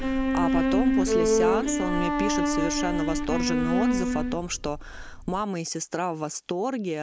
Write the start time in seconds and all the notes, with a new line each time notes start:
0.00 C4
1.07 A3
1.65 D4
3.28 B3